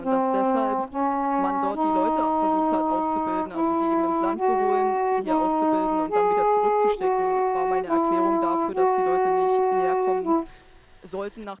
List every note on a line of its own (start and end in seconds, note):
0.00 0.87 C4
0.89 1.73 C#4
1.73 3.47 D#4
3.51 4.35 E4
4.35 5.22 F#4
5.23 6.08 D#4
6.08 6.95 G#4
6.96 7.83 F#4
7.84 8.71 E4
8.71 10.22 F#4
10.22 10.43 E4